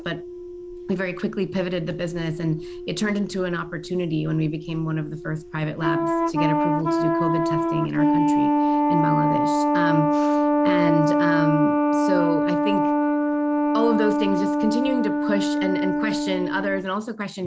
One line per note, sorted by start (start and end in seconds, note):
0.00 5.78 F4
5.78 6.30 E4
6.32 6.81 D4
6.81 7.87 E4
7.90 16.84 D4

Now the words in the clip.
But we very quickly pivoted the business and it turned into an opportunity when we became one of the first private labs to get approval to do covid testing in our country in bangladesh. Um, and um, so i think all of those things just continuing to push and, and question others and also question